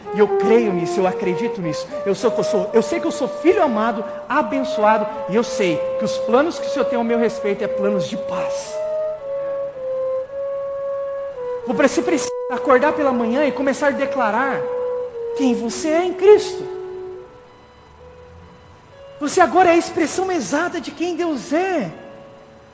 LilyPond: \new Staff \with { instrumentName = "horn" } { \time 4/4 \tempo 4 = 111 gis'8 g'8 f'4 ais'4 c''8 d''8 | dis''4 d''2. | dis''4. cis''8 c''2 | cis''4 dis''8 cis''8 c''4 cis''4 |
dis''4 cis''4 c''4 cis''4~ | cis''4 b'8 ais'8 b'2~ | b'4. cis''4 b'4. | ais'4 fis'2. | }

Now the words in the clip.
E eu creio nisso, eu acredito nisso. Eu, sou, eu, sou, eu sei que eu sou filho amado, abençoado. E eu sei que os planos que o Senhor tem ao meu respeito é planos de paz. Você precisa acordar pela manhã e começar a declarar quem você é em Cristo. Você agora é a expressão exata de quem Deus é.